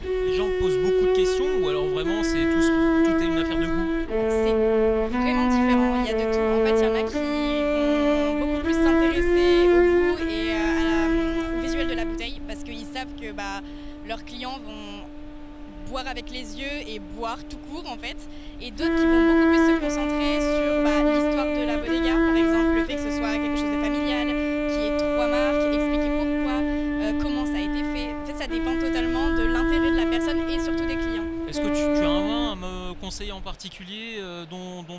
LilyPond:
\new Staff \with { instrumentName = "viola" } { \time 4/4 \tempo 4 = 59 fis'2 e'2 | a4 b4 a4 d'4~ | d'8 e'8 f'4 e'2 | d'1~ |
d'2~ d'8 e'4 d'8~ | d'4. e'4 d'4.~ | d'1 | e'2. d'4 | }